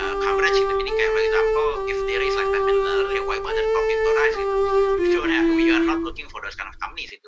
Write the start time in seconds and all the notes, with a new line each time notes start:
0.00 G4
0.87 A4
1.74 G4
3.47 A4
4.34 G4
4.98 F4
5.23 E4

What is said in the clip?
coverage gitu. Meaning kayak for example if there is like 10 million dollar ya why bother talking to us gitu? We don't have, we are not looking for those kind of companies gitu.